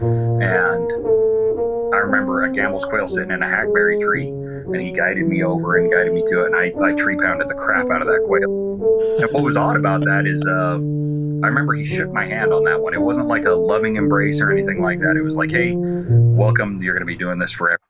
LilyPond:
\new Staff \with { instrumentName = "tuba" } { \time 4/4 \tempo 4 = 116 ais,4 ais4 a4 ais4 | c'4 cis'4 fis4 gis4 | cis4 fis4 e4 a4~ | a4 d'4 cis'4 b8 a8 |
g4 a4 d2~ | d2. fis4 | a4 d'4 a4 d4 | g8 f8 dis4 f4 ais,4 | }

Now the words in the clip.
And I remember a Gambel's quail sitting in a hackberry tree, and he guided me over and guided me to it, and I, I tree pounded the crap out of that quail. And what was odd about that is, uh, I remember he shook my hand on that one. It wasn't like a loving embrace or anything like that. It was like, hey, welcome. You're going to be doing this forever.